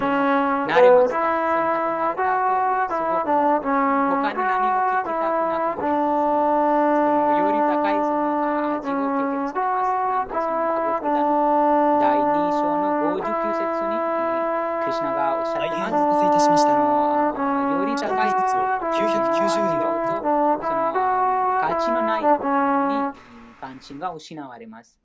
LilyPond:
\new Staff \with { instrumentName = "trombone" } { \time 4/4 \tempo 4 = 83 cis'4 b8 e'4. fis'4 | e'8 d'8 cis'4 fis'4 e'4 | d'1~ | d'16 cis'4 fis'4 e'4 d'8.~ |
d'2~ d'16 e'4.~ e'16~ | e'2 d'2 | cis'4 fis'4 e'2 | d'8 e'8 fis'4 e'8. d'16 cis'4 | }